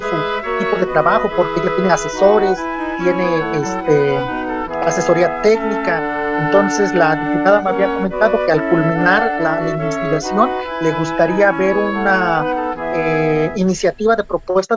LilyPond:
<<
  \new Staff \with { instrumentName = "flute" } { \time 4/4 \tempo 4 = 141 e''2 dis''4 e''4~ | e''4 fis''4 gis''2 | fis''2. e''4~ | e''2 fis''2~ |
fis''2. d''4 | e''4 fis''4 e''2 | fis''4 gis''2. | fis''2 e''2 | }
  \new Staff \with { instrumentName = "oboe" } { \time 4/4 b'4 cis''4 b'2~ | b'2. cis''4~ | cis''8 a'8 b'4. a'8 gis'4~ | gis'4 a'2.~ |
a'2 cis''4 b'4 | a'2. cis''4 | b'2. cis''4~ | cis''4 b'8 a'8 gis'2 | }
  \new Staff \with { instrumentName = "clarinet" } { \time 4/4 gis'4 fis'2 gis'4~ | gis'4 fis'4 e'2~ | e'4. cis'8 dis'4 b4~ | b4 cis'4 d'2~ |
d'2 cis'4 fis'4 | e'4 d'4 e'8 fis'8 a'8 gis'8 | fis'4 e'2.~ | e'4 dis'4 b2 | }
  \new Staff \with { instrumentName = "bassoon" } { \time 4/4 gis4 ais4 b4 e4~ | e4 dis'4 e'8 dis'8 cis'8 b8 | a8 fis8 b4 b,4 e4~ | e4 a4 d2~ |
d4 d'4 ais4 b4 | cis'4 d'2 cis'4 | dis'4 e'4. dis'8 cis'8 b8 | a4 b4 e2 | }
>>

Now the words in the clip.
su equipo de trabajo, porque ella tiene asesores, tiene este, asesoría técnica. Entonces, la diputada me había comentado que al culminar la, investigación, le gustaría ver una eh, iniciativa de propuesta